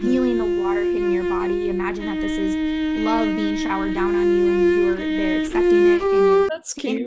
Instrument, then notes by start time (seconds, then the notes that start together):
viola
0.00 F4
1.99 D#4
3.96 F4
4.98 D#4
5.53 F4
6.00 G4